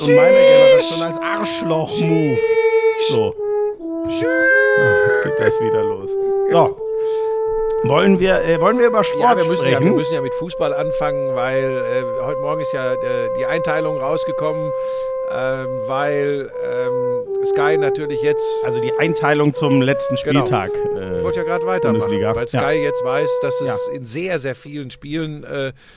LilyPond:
\new Staff \with { instrumentName = "horn" } { \time 4/4 \tempo 4 = 80 b4 e'4. gis'8 a'4~ | a'8 gis'8 e'4 gis'4 a'4 | g'4 a'2 b'4~ | b'2 c''2~ |
c''1~ | c''2 b'4 g'4 | a'2 b'8 cis''8 fis'8 gis'8 | ais'2 b'2 | }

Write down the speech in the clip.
und meine Generation als Arschloch-Move. So. Ah, jetzt geht das wieder los. So. Wollen wir, äh, wollen wir über Sport Ja, wir müssen ja, sprechen? wir müssen ja mit Fußball anfangen, weil äh, heute Morgen ist ja äh, die Einteilung rausgekommen, ähm, weil ähm, Sky natürlich jetzt also die Einteilung zum letzten Genau. Spieltag. Äh, Ich wollte ja gerade weitermachen, Bundesliga. weil Sky Ja. jetzt weiß, dass es Ja. in sehr, sehr vielen Spielen äh,